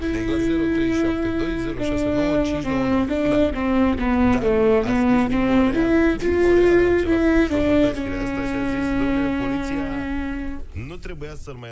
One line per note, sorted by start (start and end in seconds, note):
0.00 1.76 E4
1.78 2.63 D4
2.63 3.07 C4
3.08 3.53 D4
3.53 3.97 C4
3.98 4.42 B3
4.42 4.86 A3
4.86 5.30 B3
5.30 5.73 C4
5.73 6.17 E4
6.21 7.06 F4
7.06 7.50 E4
7.50 7.94 D4
7.94 10.59 C#4